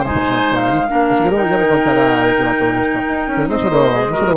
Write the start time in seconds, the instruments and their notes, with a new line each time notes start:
0.00 bassoon G#3, clarinet D#4, oboe C5, flute G#5
0.55 flute F5
0.87 bassoon A#3, clarinet D4, oboe A#4
1.33 bassoon D#3, clarinet D#4, flute G5
3.07 bassoon D#4
3.27 bassoon C#4
3.48 bassoon C4, oboe C5, flute D#5
3.69 bassoon A#3
3.91 bassoon G#3, clarinet G#4
4.11 clarinet F#4, oboe A#4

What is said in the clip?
a las personas que van allí. Así que luego ya me contará de qué va todo esto. Pero no solo, no solo